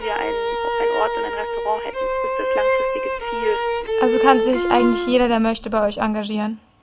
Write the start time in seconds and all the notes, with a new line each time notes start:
0.00 A#4
1.93 C5
3.19 A#4
3.87 A4
4.53 F4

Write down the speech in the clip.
wir einen, einen Ort und ein Restaurant hätten. Das ist das langfristige Ziel. Also kann sich eigentlich jeder, der möchte, bei euch engagieren?